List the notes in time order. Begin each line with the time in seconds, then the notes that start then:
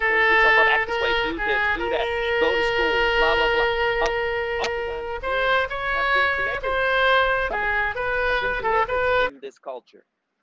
0.00 A4
0.87 A#4
1.37 G#4
1.79 A#4
5.22 C5
5.69 C#5
6.62 C5
7.51 G#4
7.95 B4
8.63 A4
8.87 B4